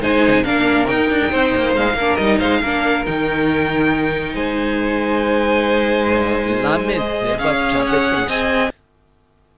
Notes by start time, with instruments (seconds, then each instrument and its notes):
0.00 cello G#3, viola D#4, violin C5 G#5
0.44 cello A#3, viola D4, violin A#4 F5
0.86 viola D#4, cello D#4, violin G5
1.10 cello D4
1.30 cello C4, violin C5
1.55 cello A#3
1.75 cello G#3, violin F5
1.93 cello A#3, violin A#4
2.00 viola D4
2.15 cello G3, viola D#4, violin D#5
2.38 cello G#3, violin C5 F5
2.61 cello A#3, viola D4, violin A#4
3.05 cello D#3, viola D#4, violin G5
4.34 cello G#3, violin C5 G#5
6.95 viola G#4, violin D#5
7.38 cello C#4, violin C#5 F5
7.86 violin F#5
8.27 cello C4, violin D#5 G#5